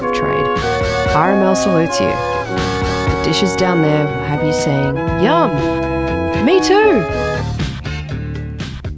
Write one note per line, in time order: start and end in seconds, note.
0.00 0.60 B3
0.00 0.61 F4
0.00 0.62 G#4
0.00 0.61 C#5
0.60 1.22 A#3
0.60 1.85 F#4
0.60 1.23 C#5
0.60 1.23 F#5
1.22 1.84 C4
1.22 1.84 D#5
1.22 2.45 G#5
1.84 2.46 C#4
1.84 2.47 F4
1.84 2.15 C#5
2.15 2.45 B4
2.45 4.33 F#3
2.45 4.32 C#4
2.45 4.33 A#4
2.45 4.93 F#5
4.32 4.93 B3
4.32 4.94 D#4
4.32 6.80 B4
4.93 5.55 E3
4.93 6.48 E4
4.93 7.41 G#5
5.57 6.48 E4
6.48 6.79 D#4
6.48 6.79 F#4
6.80 7.13 C#4
6.80 7.41 G#4
6.80 7.09 E5
7.09 7.41 B3
7.09 7.40 D#5